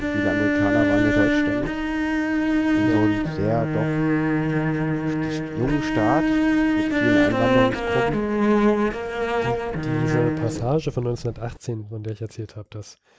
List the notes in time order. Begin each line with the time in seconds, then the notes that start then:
0.00 D4
1.66 D#4
3.25 D#3
5.70 D#4
6.91 D4
7.31 C4
7.74 A#3
8.12 G#3
8.92 A#3
9.74 D#3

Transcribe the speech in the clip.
Viele Amerikaner waren ja deutschstämmig. In Ja. so einem sehr doch jungen Staat mit vielen Einwanderungsgruppen. Diese Passage von 1918, von der ich erzählt habe, dass